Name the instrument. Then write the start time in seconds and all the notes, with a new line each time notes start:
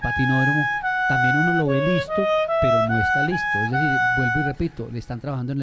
clarinet
0.00 G#5
0.82 F#5
1.66 C#5
2.07 D#5
2.47 E5
2.88 F#5
3.29 G#5
3.71 F#5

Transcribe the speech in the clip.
patinódromo también uno lo ve listo, pero no está listo. Es decir, vuelvo y repito, le están trabajando en